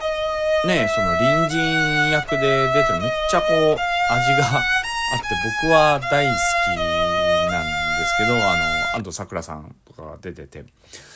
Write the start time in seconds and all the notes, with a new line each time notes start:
0.00 D#5
0.76 E5
1.49 F#5
2.27 E5
2.99 D#5
3.77 F5
4.50 F#5
4.83 A#5
5.23 G#5
6.01 F5
6.76 D#5
7.49 F5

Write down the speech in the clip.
ね、その隣人役で出てるめっちゃこう、味があって僕は大好きなんですけど、あの、安藤サクラさんとかが出てて、